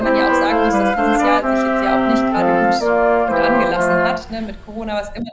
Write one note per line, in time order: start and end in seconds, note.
0.00 0.27 C4
0.00 0.94 E4
0.00 0.49 G4
0.00 0.47 C5
0.27 0.48 B3
0.47 0.70 A3
0.47 0.72 C5
0.47 1.40 F5
0.70 0.94 G3
0.70 0.96 B4
0.94 1.19 A3
0.94 1.41 D4
0.94 1.18 C5
1.18 1.41 B3
1.18 1.41 D5
1.41 1.87 C4
1.41 2.82 C4
1.41 2.31 G4
1.41 2.34 E5
1.88 2.34 C3
2.31 2.79 F3
2.31 2.77 A4
2.39 2.80 F5
2.79 3.25 A#3
2.79 3.75 A#3
2.79 3.30 F4
2.79 3.26 D5
3.26 3.75 E3
3.26 3.75 G4
3.26 4.19 C5
3.75 4.22 F3
3.75 4.22 A3
3.75 4.21 F4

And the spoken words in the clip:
man ja auch sagen muss, dass dieses Jahr sich jetzt ja auch nicht gerade gut gut angelassen hat, ne, mit Corona, was immer